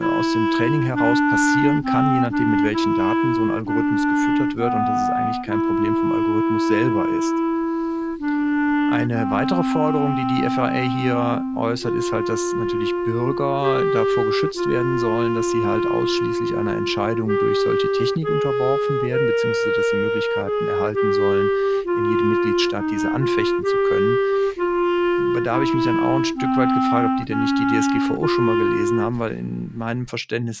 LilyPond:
\new Staff \with { instrumentName = "clarinet" } { \time 4/4 \tempo 4 = 66 e'4 d'4 c'8 d'8 e'4 | d'4 b4 e'2~ | e'4 d'4 c'2~ | c'4 f'2 g'4 |
f'2. g'4 | gis'4 ais'4. gis'8 g'4 | f'4 dis'8 f'8 g'4 f'4 | e'4 c'4 cis'4 f'4 | }